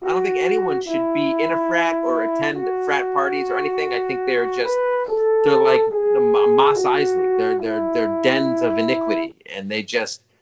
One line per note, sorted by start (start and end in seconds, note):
0.02 0.86 F#4
0.86 2.54 E4
2.54 4.64 F#4
4.64 5.06 B4
5.08 5.91 A4
5.91 6.76 G#4
6.76 7.60 F#4
7.60 9.29 E4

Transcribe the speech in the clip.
I don't think anyone should be in a frat or attend frat parties or anything. I think they're just they're like the Mos Eisley. They're they're they're dens of iniquity, and they just